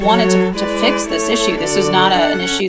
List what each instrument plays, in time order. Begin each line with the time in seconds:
0.00 cello F#3, viola F#4, violin A4 C#5
0.52 cello G#3, viola E4, violin B4 D5
1.04 cello A3, violin A4 C#5
1.57 cello D3, viola F#4, violin D5
2.10 cello D4, viola D4, violin F#5
2.37 cello C#4, viola C#4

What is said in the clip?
wanted to to fix this issue. This was not a, an issue